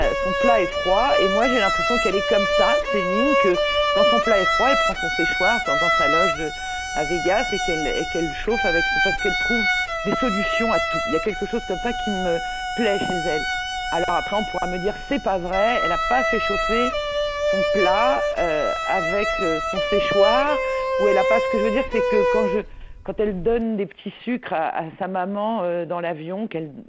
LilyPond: \new Staff \with { instrumentName = "violin" } { \time 4/4 \tempo 4 = 85 cis''4 d''4 e''4 d''4 | cis''4 d''4 e''4 fis''4 | e''4 fis''2. | g''4 fis''4 e''2 |
fis''1~ | fis''2 e''2 | d''2 e''2 | d''4 c''2 b'4 | }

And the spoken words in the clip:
son plat est froid, et moi j'ai l'impression qu'elle est comme ça, Céline, que quand son plat est froid, elle prend son séchoir dans- sa loge à Vegas et qu'elle chauffe avec son parce qu'elle trouve des solutions à tout. Il y a quelque chose comme ça qui me plaît chez elle. Alors après, on pourra me dire c'est pas vrai, elle n'a pas fait chauffer son plat euh, avec euh, son séchoir, ou elle a pas. Ce que je veux dire, c'est que quand je quand elle donne des petits sucres à, sa maman euh, dans l'avion, qu'elle